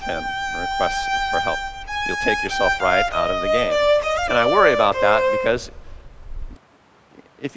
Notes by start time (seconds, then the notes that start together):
0.00 G5
1.87 G#5
2.49 G5
2.79 F5
3.12 D#5
3.70 D5
4.02 D#5
4.16 F5
4.28 D5
4.93 C5